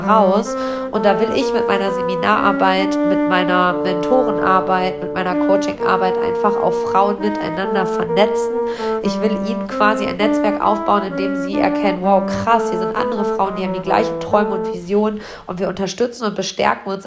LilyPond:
\new Staff \with { instrumentName = "bassoon" } { \time 4/4 \tempo 4 = 130 g4 c'4 a4 ais4 | b4 cis'4 d'2 | d2.~ d8 d'8~ | d'8 ais2. dis'8~ |
dis'8 a4 ais4. a8 g8~ | g4 c'4 d'4 e'4 | cis'4 d'4 g4 a4 | b8 a8 gis8 fis8 e4 a4 | }